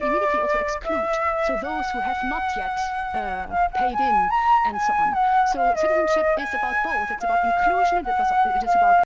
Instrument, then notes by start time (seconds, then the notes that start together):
flute
0.00 D5
0.83 E5
1.63 F#5
3.49 F5
3.71 F#5
3.92 G#5
4.29 A#5
4.72 G#5
5.13 F#5
5.56 F5
5.75 D#5
6.37 G#5
7.20 F5
8.02 F#5
8.64 F5